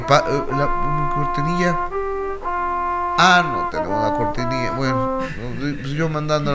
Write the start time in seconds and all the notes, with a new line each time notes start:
0.00 E4
0.50 F4
1.90 G4
2.44 F4
3.74 D#4
3.87 D4
4.37 E4
4.82 C4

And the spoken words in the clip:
pa- eh, la, cortinilla? Ah, no tenemos la cortinilla. Bueno, no, pues yo mandando